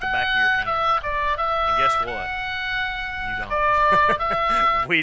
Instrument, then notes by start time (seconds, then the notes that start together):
oboe
0.00 F#5
0.65 E5
1.02 D5
1.37 E5
2.06 F#5
3.49 D5
4.18 E5